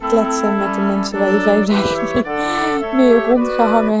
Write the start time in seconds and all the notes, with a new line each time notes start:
0.00 A3 C4 E4 A4
0.56 G3 C#4
1.11 F#3 D4 A4 D5
1.67 E3 G4 B4 E5
1.97 C#5
2.23 D3 A4 D5 F#5
2.79 A3 C#5 E5
3.06 G4
3.34 B3 F#4 B4 D5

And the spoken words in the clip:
kletsen met de mensen waar je vijf dagen mee, mee rondgehangen